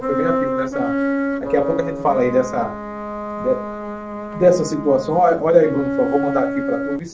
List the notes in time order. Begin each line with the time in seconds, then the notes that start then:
0.00 C4
0.70 C#4
1.42 C#3
2.08 G#3
5.60 C#4